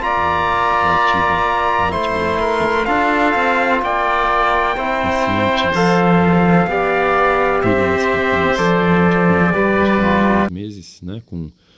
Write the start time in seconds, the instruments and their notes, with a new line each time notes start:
0.00 cello A#3, trombone F4, oboe D5, trumpet A#5
1.89 cello A3, trombone E4, oboe C5, trumpet C6
2.39 oboe A#4
2.85 cello D4, trombone F4, oboe A4, trumpet F5
3.35 cello C4
3.81 cello A#3, oboe D5, trumpet G5
4.76 cello C4, trombone E4, oboe C5
5.74 cello F3, trombone A4, trumpet F5
6.66 cello B3, trombone G4, oboe D5
7.62 cello C4, oboe C5, trumpet E5
8.57 cello F3, trombone A4, trumpet D5
9.51 cello G3, trombone G4, oboe B4
10.00 trombone F4